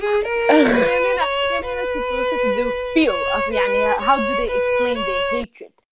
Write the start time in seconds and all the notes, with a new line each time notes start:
0.00 G#4
0.23 A#4
0.73 B4
1.18 C#5
1.62 B4
3.06 C#5
3.51 B4
3.99 C#5
4.47 B4
4.95 C#5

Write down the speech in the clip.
Jag menar, jag menar typ på sättet they feel, alltså yani, how do they explain their hatred?